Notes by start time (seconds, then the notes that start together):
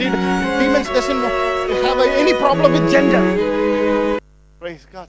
0.00 F#3 C#4 A#4 F#5
0.42 G#3 C5
0.84 A#3 F#4 C#5 E5
1.67 B3 B4 D#5
2.51 E3 E4 G#4 C#5
2.96 F#3
3.35 G#3 D#4 B4